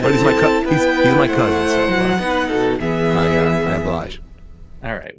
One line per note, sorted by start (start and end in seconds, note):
0.00 0.62 C4
0.00 2.17 E4
0.00 0.65 A4
0.00 0.64 A5
0.64 1.26 B3
0.64 1.26 B4
0.64 1.27 G5
1.26 1.88 A3
1.26 2.19 C5
1.26 2.80 F#5
1.88 2.18 F#3
2.18 2.49 B3
2.18 2.80 D#4
2.18 2.47 B4
2.47 2.79 B2
2.47 2.78 A4
2.79 4.03 E3
2.79 4.03 B3
2.79 4.04 G#4
2.79 4.03 E5